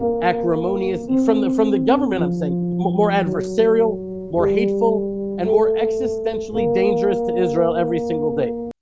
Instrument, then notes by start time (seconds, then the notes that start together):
tuba
0.00 A#3
1.08 C4
2.16 F3
3.25 F#3
4.38 G3
5.43 A3
6.54 A#3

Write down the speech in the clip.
acrimonious from the from the government. I'm saying more adversarial, more hateful, and more existentially dangerous to Israel every single day.